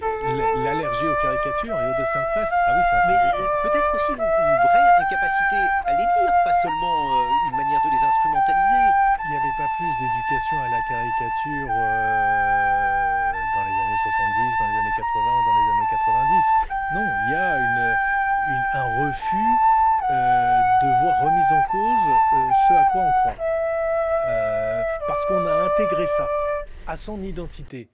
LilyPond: \new Staff \with { instrumentName = "flute" } { \time 4/4 \tempo 4 = 72 a'4 d''4 e''4 f''4 | d''4 e''8 f''8 g''4 f''4 | ais''4 a''4 g''4 a''4~ | a''2 g''2 |
a''2 ais''4 a''4 | g''2. a''4 | fis''4. g''8 a''4 g''8 fis''8 | e''2 d''2 | }